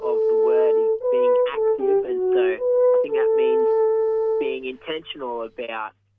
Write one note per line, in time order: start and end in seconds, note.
0.00 1.00 A4
1.00 1.51 B4
1.53 1.79 A4
1.79 2.04 G4
2.05 2.57 F#4
2.57 3.08 B4
3.08 4.62 A4